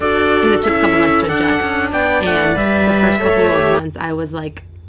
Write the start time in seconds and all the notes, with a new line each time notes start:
0.00 D4 F#4 A4 D5
0.62 C#4 E4 E5
1.28 D4 F#5
1.61 C#4
1.91 B3 D5 G5
2.24 A3 F#5
2.53 G3 B4 E5
3.19 A3 A4 C#5
3.52 G4